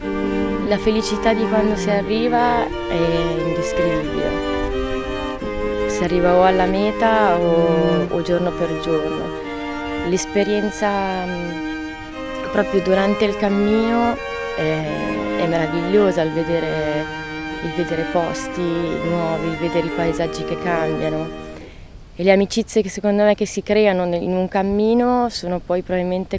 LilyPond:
<<
  \new Staff \with { instrumentName = "violin" } { \time 4/4 \tempo 4 = 89 g'4 ais'2~ ais'8 c''8 | d''4 c''4 d''4 dis''4 | c''4 ais'4 c''4 d''4 | dis''2 f''4 g''4~ |
g''2 dis''2 | f''4 g''4 gis''8 f''4. | g''1 | f''2 dis''2 | }
  \new Staff \with { instrumentName = "violin" } { \time 4/4 d'4 g'2~ g'8 a'8 | ais'4 c''4 g'2 | gis'4 g'4 gis'2 | ais'1~ |
ais'2 c''2 | cis''2 c''4 ais'4~ | ais'2. c''4~ | c''4 ais'8 gis'8 g'2 | }
  \new Staff \with { instrumentName = "viola" } { \time 4/4 ais4 d'2 dis'4 | f'4. dis'8 d'4 c'8 d'8 | dis'2. f'4 | g'2 d'4 dis'4~ |
dis'2. gis'4~ | gis'4 ais'4 dis'4 d'4 | dis'1~ | dis'4 d'4 ais2 | }
  \new Staff \with { instrumentName = "cello" } { \time 4/4 g4. gis8 g8 f8 dis4 | ais4 a4 b4 c'4 | gis4 dis'4 gis4 f4 | dis2 ais4 dis'4~ |
dis'2 c'4 gis4 | cis'4 ais4 gis4 ais4 | dis2 dis'8 d'8 c'8 ais8 | gis4 ais4 dis2 | }
>>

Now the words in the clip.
la felicità di quando si arriva è indescrivibile. Si arriva o alla meta o, o giorno per giorno. L'esperienza proprio durante il cammino è, è meravigliosa il vedere, il vedere posti nuovi, il vedere i paesaggi che cambiano e le amicizie che secondo me che si creano in un cammino sono poi probabilmente